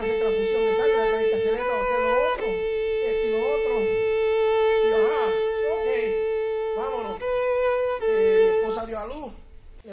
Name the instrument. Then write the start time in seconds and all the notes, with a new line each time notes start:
violin
0.00 A4
1.58 B4
2.40 A4
7.20 B4
8.00 A4